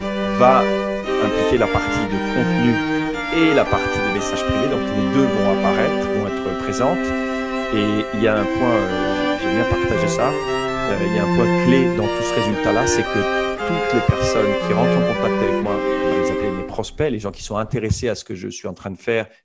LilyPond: <<
  \new Staff \with { instrumentName = "violin" } { \time 4/4 \tempo 4 = 115 d''2 dis''4 f''4 | g''2 f''4 g''4 | dis''4 d''2. | e''1 |
g''2.~ g''8 ais''8~ | ais''8 a''2~ a''8 ais''4 | g''2 f''4 dis''8 d''8~ | d''2 c''2 | }
  \new Staff \with { instrumentName = "violin" } { \time 4/4 b'2 g'8 a'8 ais'4~ | ais'2~ ais'8 gis'8 g'4~ | g'1~ | g'1 |
c''4 d''4 c''2 | e''4 c''2 d''4 | ais'4 dis''4 c''2~ | c''4 b'4 g'2 | }
  \new Staff \with { instrumentName = "viola" } { \time 4/4 g'2 dis'4 d'4 | dis'2 d'2~ | d'8 c'4. b2 | c'1 |
e'4 d'4 e'8 f'8 g'4~ | g'4 f'2. | dis'8 f'8 g'4 gis'4 g'4 | gis'4 g'8 f'8 dis'2 | }
  \new Staff \with { instrumentName = "cello" } { \time 4/4 g2 c'4 ais8 gis8 | g8 f8 dis4 ais4 b4 | c'4 g2. | c'1~ |
c'4 b4 c'4 e8 d8 | c4 f2 ais4 | dis'8 d'8 c'4 gis8 ais8 c'4 | f4 g4 c'2 | }
>>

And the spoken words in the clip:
va impliquer la partie de contenu et la partie de message privé. Donc, les deux vont apparaître, vont être présentes. Et il y a un point, euh, j'aime bien partager ça, euh, il y a un point clé dans tout ce résultat-là, c'est que toutes les personnes qui rentrent en contact avec moi, on va les appeler mes prospects, les gens qui sont intéressés à ce que je suis en train de faire